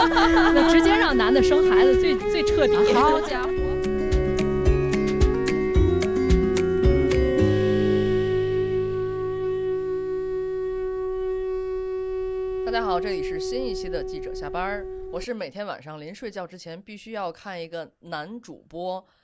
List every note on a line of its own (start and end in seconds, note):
0.00 1.09 E4
1.09 2.18 F#4
2.19 3.28 G#4
3.29 15.24 F#4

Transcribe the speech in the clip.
那直接让男的生孩子最最彻底。好家伙！大家好，这里是新一期的记者下班儿，我是每天晚上临睡觉之前必须要看一个男主播